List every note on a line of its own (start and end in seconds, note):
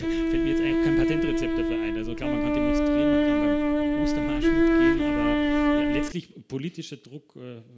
0.02 2.21 E4
2.21 4.42 D4
4.42 4.98 E4
4.98 6.09 D4